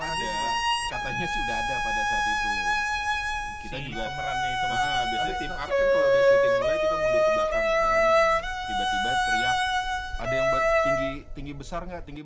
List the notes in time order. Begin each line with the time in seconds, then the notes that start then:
0.00 A#5
0.92 G#5
3.92 F#5
5.70 C#5
6.61 D#5
7.51 E5
8.42 F#5
10.24 E5